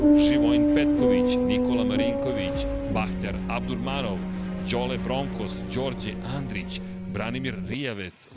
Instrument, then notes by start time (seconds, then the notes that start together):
tuba
0.00 D4
0.97 B3
1.95 C#4
2.91 F#3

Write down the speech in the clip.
Živojin Petković, Nikola Marinković, Bahtjar Abdurmanov, Đole Bronkos, Đorđe Andrić, Branimir Rijavec,